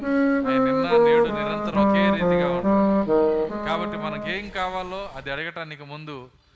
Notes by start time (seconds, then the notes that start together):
0.00 C#4
0.43 C4
0.89 A#3
1.26 G#3
1.73 G3
2.18 F3
2.62 G3
3.05 D#3
3.48 G#3